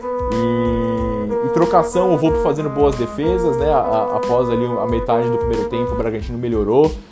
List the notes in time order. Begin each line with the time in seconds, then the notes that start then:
0.00 B3
1.28 A#3
1.90 B3
2.23 A#3
2.56 G#3
3.21 A#3
3.81 B3
5.08 A#3
5.70 B3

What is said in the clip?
E, e, trocação, o Volpe fazendo boas defesas, né? A, a, após ali a metade do primeiro tempo, o Bragantino melhorou,